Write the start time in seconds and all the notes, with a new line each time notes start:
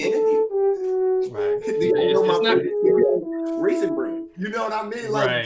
0.00 A4
0.50 G4
0.76 F#4
1.33 G#4
1.61 A4
2.67 G#4
3.21 E4